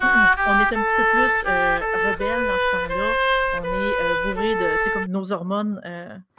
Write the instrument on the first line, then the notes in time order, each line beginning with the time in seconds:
oboe
0.00 F#4
0.36 G4
0.74 A4
1.44 G4
1.80 A4
2.19 B4
2.88 C5
3.63 B4
4.35 A4